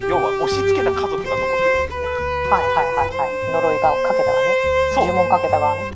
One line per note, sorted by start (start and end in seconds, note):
0.00 1.24 G4
1.24 1.87 C5
1.90 3.10 B4
3.10 5.91 C5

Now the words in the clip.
要は押し付けた家族が残ってくるんですね。はいはいはいはい。呪いがかけたがね。呪文かけた側ね。